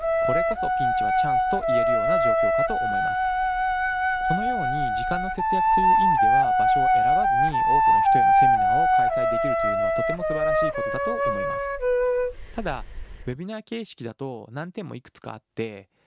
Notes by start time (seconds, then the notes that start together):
0.00 E5
0.54 F#5
1.61 E5
2.67 F#5
5.37 A5
6.17 G5
6.42 F#5
7.23 G5
7.52 A5
8.04 G5
8.56 F#5
9.09 E5
10.18 D#5
10.73 C#5
11.79 B4